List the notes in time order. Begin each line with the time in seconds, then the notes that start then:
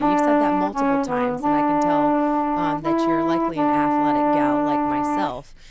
0.00 D4
0.71 C#4
1.06 B3
1.40 D4
2.80 E4
3.53 D4